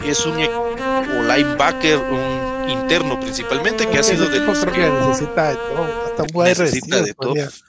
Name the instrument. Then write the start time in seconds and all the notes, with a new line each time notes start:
cello
0.00 A#3
0.78 C4
1.05 D4
1.58 C4
3.39 A#3
3.64 A3
4.15 D4
4.70 C4
5.19 A#3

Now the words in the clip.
Es un e, o linebacker, un interno principalmente, que ha sido de los creo que, necesita de todo, hasta un necesita de todo.